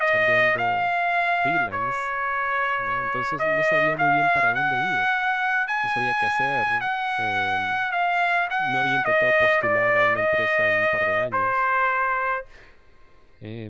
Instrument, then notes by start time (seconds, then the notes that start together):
trumpet
0.00 D#5
0.57 F5
1.71 C#5
3.39 D#5
3.98 F5
4.54 F#5
5.67 G#5
6.80 F#5
7.91 F5
8.50 F#5
9.05 D#5
9.62 D5
10.16 D#5
11.32 C5